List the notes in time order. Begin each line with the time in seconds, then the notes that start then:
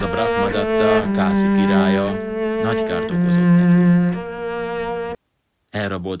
0.00 A#3
0.51 A3
1.04 G3
2.08 A3
3.09 F3
4.13 A#3